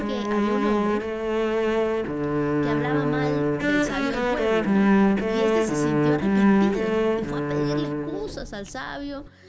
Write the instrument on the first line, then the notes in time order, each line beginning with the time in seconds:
cello
0.00 G#3
1.00 A3
2.07 D3
3.60 D4
3.89 C#4
4.14 B3
4.38 A3
4.65 G3
5.20 A3
5.68 D3
6.21 G3
6.73 A3
7.22 D3